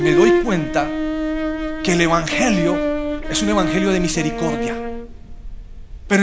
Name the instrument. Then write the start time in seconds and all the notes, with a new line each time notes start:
viola
0.00 F4
0.44 D#4
2.30 D4
3.23 D#4
4.14 A#3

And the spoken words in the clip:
me doy cuenta que el Evangelio es un Evangelio de misericordia. Pero